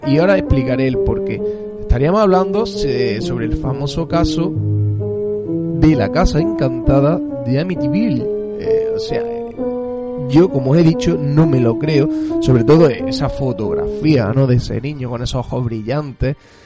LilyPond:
\new Staff \with { instrumentName = "tuba" } { \time 4/4 \tempo 4 = 132 dis'8 d'8 c'4 g4 gis4~ | gis4 g4 gis8 g8 f8 dis8 | cis4 dis4 gis,4 gis4 | e4 b4 e'4 d'4 |
cis'4 d'4 gis4 a4 | ais4 b2 cis'4 | b4 e'4 dis'4 e'4 | ais8 c'8 cis'4 gis4 cis4 | }